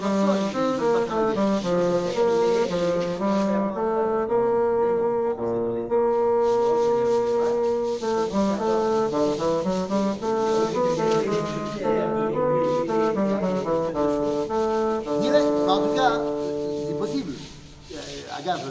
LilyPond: \new Staff \with { instrumentName = "bassoon" } { \time 4/4 \tempo 4 = 112 g4 c'8 ais8 a8 g8 f4 | ais4 f4 g4 a4 | ais2 ais,4 ais4~ | ais2. a8 g8 |
a4 d8 e8 fis8 g8 a4 | b8 a8 gis4 a4 b4 | a8 g8 fis8 e8 d4 a4 | d1 | }